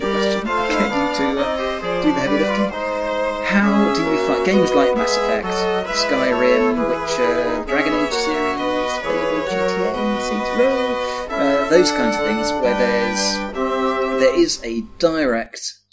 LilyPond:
<<
  \new Staff \with { instrumentName = "violin" } { \time 4/4 \tempo 4 = 133 d''4 f''2 dis''4 | d''2 c''2 | e''2 dis''4 e''4 | dis''4 e''8 d''8 cis''4 b'4~ |
b'4 e''4 fis''8 e''8 dis''4 | cis''2 dis''2~ | dis''4 e''4 fis''2 | g''2 e''2 | }
  \new Staff \with { instrumentName = "viola" } { \time 4/4 ais'4 c''4 d''4. c''8~ | c''4 b'4 c''2 | gis'4 fis'2 gis'4 | a'4 b'4 a'4 gis'4~ |
gis'4 cis''2 b'4~ | b'4 ais'4 b'2~ | b'4 a'2. | b'2 g'2 | }
  \new Staff \with { instrumentName = "trombone" } { \time 4/4 g'4 f'8 e'8 d'4 dis'8 g'8 | gis'8 d'8 g'8 f'8 dis'2 | cis'2 b2 | fis'4 e'2.~ |
e'4 gis'4 fis'2 | gis'4 fis'2.~ | fis'4 e'4 d'2~ | d'2 c'2 | }
  \new Staff \with { instrumentName = "bassoon" } { \time 4/4 g4 a4 b4 c'4 | f4 g4 gis2 | cis'4 ais4 b4 gis4 | fis4 gis4 a4 e4 |
e'8 dis'8 cis'8 b8 ais4 b4 | e4 fis4 b,4 b4~ | b4 cis'4 d'4 d4 | g2 c'2 | }
>>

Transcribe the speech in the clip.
the question? Get you to uh, do the heavy lifting. How do you find games like Mass Effect, Skyrim, Witcher, the Dragon Age series, Fable, GTA, Saints Row, uh, those kinds of things, where there's there is a direct